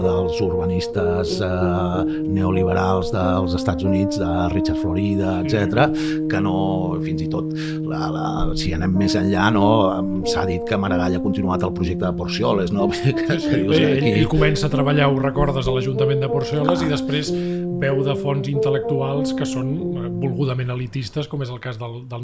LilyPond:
\new Staff \with { instrumentName = "tuba" } { \time 4/4 \tempo 4 = 94 ais4. gis8 fis8 f8 dis4 | ais4 c'4 d'4 dis'4~ | dis'4 dis2.~ | dis2 dis'4 d'4 |
ais4 c'4 f2 | f'8 e'8 d'8 c'8 ais8 g8 c'4 | f8 g8 a8 ais8 c'4 f4 | g4 a8 ais8 c'4 f4 | }